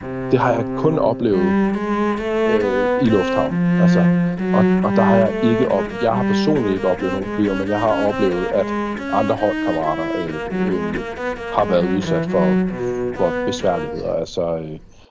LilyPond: \new Staff \with { instrumentName = "cello" } { \time 4/4 \tempo 4 = 137 c2. g4 | gis4 a4 b4 c'4 | f2 fis4 g4 | a4 gis8 ais8 g4 gis8 ais8 |
c'8 gis8 cis'8 dis'8 cis'8 c'8 ais8 gis8~ | gis8 cis'4 dis'4 e'4 ais8 | fis8 gis8 ais8 b8 ais8 gis8 fis8 e8 | fis4 b,4 b4 ais4 | }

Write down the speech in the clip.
det har jeg kun oplevet øh, i lufthavn. Altså, og, og der har jeg ikke op, jeg har personligt ikke oplevet nogen problemer, men jeg har oplevet, at andre holdkammerater øh, øh, har været udsat for, for besværligheder. Altså, øh,